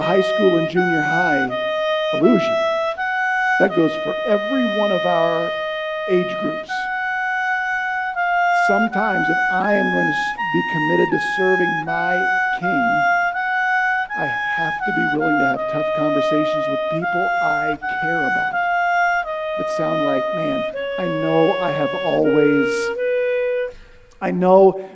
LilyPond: \new Staff \with { instrumentName = "clarinet" } { \time 4/4 \tempo 4 = 81 dis''4 fis''4 dis''4 e''4 | fis''4 dis''2.~ | dis''4 fis''2 f''4 | fis''4 gis''4 ais''4 gis''4 |
fis''4 f''4 fis''4 gis''4 | fis''8 f''8 dis''2 f''4 | fis''4 f''4 dis''2 | cis''2 ais'4 b'4 | }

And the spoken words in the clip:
high school and junior high illusion. That goes for every one of our age groups. Sometimes, if I am going to be committed to serving my king, I have to be willing to have tough conversations with people I care about that sound like, man, I know I have always, I know